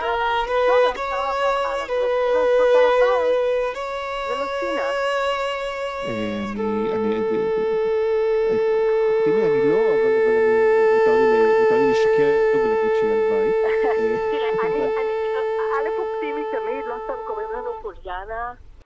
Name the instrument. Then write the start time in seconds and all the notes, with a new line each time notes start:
violin
0.00 A#4
0.47 B4
0.95 C#5
1.88 B4
3.74 C#5
6.56 A4